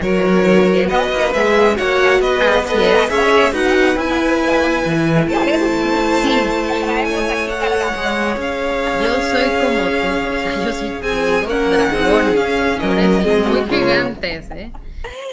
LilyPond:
<<
  \new Staff \with { instrumentName = "violin" } { \time 4/4 \tempo 4 = 136 cis''2 dis''4 e''4 | fis''4 dis''4 b'4 e''4 | fis''4 gis''2. | a''1 |
gis''4 fis''2 f''4~ | f''1~ | f''4 gis''4 fis''2 | f''4 dis''2 cis''4 | }
  \new Staff \with { instrumentName = "violin" } { \time 4/4 ais'2 b'2 | cis''4 b'4 dis''4 cis''4 | b'1 | c''1 |
cis''1~ | cis''1~ | cis''4 gis'4 ais'4 gis'4~ | gis'4 ais'4 gis'8 fis'8 f'4 | }
  \new Staff \with { instrumentName = "viola" } { \time 4/4 fis'2. gis'4 | fis'4. gis'8 a'4 gis'4 | fis'4 e'2.~ | e'1~ |
e'4 a'4 gis'2~ | gis'1~ | gis'2 cis'4 dis'4 | cis'2 c'4 gis4 | }
  \new Staff \with { instrumentName = "cello" } { \time 4/4 fis2 b8 ais8 gis4 | ais4 b2 cis'4 | dis'4 e'2 e4 | a1~ |
a2 gis4 cis'4~ | cis'1~ | cis'4 c'4 ais4 c'4 | cis'4 fis4 gis4 cis4 | }
>>